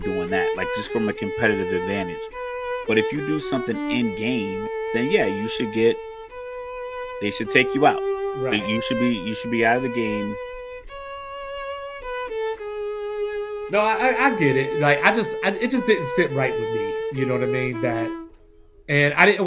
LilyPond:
\new Staff \with { instrumentName = "violin" } { \time 4/4 \tempo 4 = 105 gis'8 a'8 b'8 gis'8 a'2 | b'4 a'8 g'8 fis'8 d'8 a'4~ | a'2. b'4~ | b'4 g'2 c''4 |
b'2. cis''4~ | cis''4 b'8 a'8 gis'2 | a'2.~ a'8 b'8~ | b'8 a'4. gis'4 e'4 | }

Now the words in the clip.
doing that. Like just from a competitive advantage. But if you do something in game, then yeah, you should get. They should take you out. Right. You should be you should be out of the game. No, I, I- I get it. Like I just, I, it just didn't sit right with me. You know what I mean? That, and I didn't